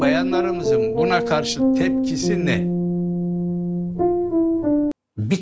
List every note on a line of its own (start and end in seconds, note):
0.00 0.31 C4
0.31 0.63 F4
0.63 0.95 A3
0.95 1.58 A#3
1.58 2.21 C4
2.21 3.97 F3
3.99 4.30 F4
4.30 4.62 E4
4.62 4.91 D4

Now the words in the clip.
bayanlarımızın buna karşı tepkisi ne? Bir